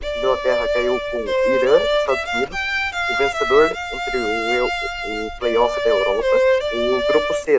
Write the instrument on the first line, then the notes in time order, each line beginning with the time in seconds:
violin
0.02 D5
1.26 C5
1.66 D5
2.08 E5
2.25 F5
2.51 G5
2.92 F5
3.33 E5
3.73 F5
5.41 D5
6.21 C5
6.60 D5